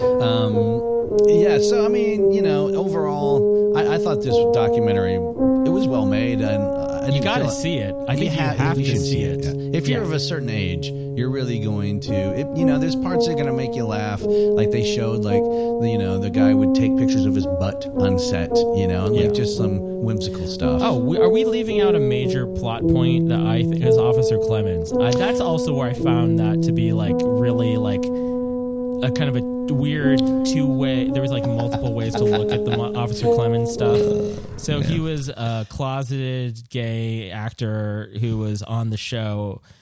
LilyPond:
\new Staff \with { instrumentName = "tuba" } { \time 4/4 \tempo 4 = 56 b8 ais8 gis4 g4 gis4 | ais4 c'4 cis'2 | cis2.~ cis16 cis'8 c'16~ | c'16 ais4 gis4 ais4 c'8.~ |
c'16 cis'8 b8 ais8 gis8 fis4 b8 a16~ | a16 gis8 fis8 e4 a4 b8.~ | b16 e4 b2~ b8. | c'4 cis'4 gis4 ais8 gis8 | }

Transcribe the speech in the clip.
Um, yeah. So I mean, you know, overall, I, I thought this documentary it was well made, and I you got to feel- see it. I think you, ha- have to should see it. yeah. If you're Yeah. of a certain age, you're really going to. It, you know, there's parts that are going to make you laugh. Like they showed, like the you know the guy would take pictures of his butt on set. You know, and like Yeah. just some whimsical stuff. Oh, we, are we leaving out a major plot point that I think is Officer Clemmons? I, that's also where I found that to be like really like a kind of a weird two way. There was like multiple ways to look at the Mo- Officer Clemmons stuff. so he was a closeted gay actor who was on the show,